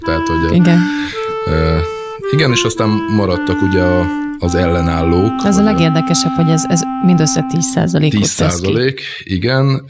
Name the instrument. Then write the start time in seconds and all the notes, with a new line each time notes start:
clarinet
0.02 E4
0.55 D4
1.12 A4
2.20 G4
2.45 F4
2.73 E4
3.29 D4
4.39 C4